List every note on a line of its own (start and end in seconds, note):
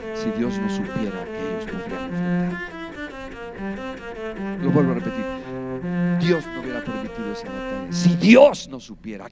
0.00 0.41 A3
0.44 0.85 G3
0.87 1.07 C4
1.07 1.26 A#3
1.26 1.67 A3
1.70 1.90 A#3
1.90 2.09 C4
2.09 2.51 F3
2.51 2.70 F4
2.70 2.91 E4
2.95 3.11 D4
3.11 3.31 C4
3.32 3.53 A#3
3.57 3.77 G3
3.77 3.97 C4
3.98 4.15 A#3
4.15 4.36 A3
4.37 4.58 G3
4.58 4.99 F3
5.01 5.42 C4
5.42 5.81 C3
5.81 6.23 F3
6.23 6.43 F4
6.43 6.64 E4
6.66 6.86 D4
6.86 7.06 C4
7.06 7.46 A#3
7.46 7.87 C4
7.88 8.29 F3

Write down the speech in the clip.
si Dios no supiera que ellos podrían enfrentarlo. Lo vuelvo a repetir. Dios no hubiera permitido esa batalla si Dios no supiera